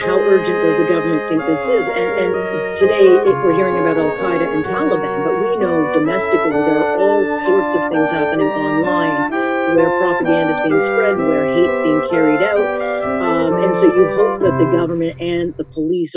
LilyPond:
<<
  \new Staff \with { instrumentName = "trumpet" } { \time 4/4 \tempo 4 = 129 dis''2. f''4~ | f''4 dis''2 cis''4~ | cis''1 | d''4 e''4 fis''4 a''4~ |
a''4 g''4 ais''4 a''4 | g''4 a''4 g''4 f''4 | e''2 f''4 g''8 f''8 | e''4 d''2 c''4 | }
  \new Staff \with { instrumentName = "horn" } { \time 4/4 c''2. cis''4~ | cis''2 c''4 gis'4~ | gis'4 fis'8 gis'8 ais'2 | b'4 a'2. |
d''1 | c''2 d''4 b'4 | c''2. d''4~ | d''8 c''4. b'4 g'4 | }
  \new Staff \with { instrumentName = "trombone" } { \time 4/4 gis'1 | ais'2 gis'8 fis'8 f'4~ | f'8 dis'8 cis'4 fis'2~ | fis'4 e'4 d'2 |
f'4 d'4 g'4 f'4 | g'4 f'4 d'4 g'4~ | g'2 a'4 g'4~ | g'8 a'16 ais'16 a'4 g'8 f'8 e'4 | }
  \new Staff \with { instrumentName = "tuba" } { \time 4/4 gis2. cis'8 c'8 | ais8 gis8 fis4 gis4 cis4 | cis'8 b8 ais4 fis2 | b4 cis'4 d'2~ |
d'4 ais8 a8 g4 d'4 | e'4 f'4 b4 g4 | c'4 b4 a4 b4 | c'4 f4 g4 c4 | }
>>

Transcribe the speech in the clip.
how urgent does the government think this is? And and today it, we're hearing about Al Qaeda and Taliban, but we know domestically there are all sorts of things happening online where propaganda is being spread, where hate's being carried out. Um, and so you hope that the government and the police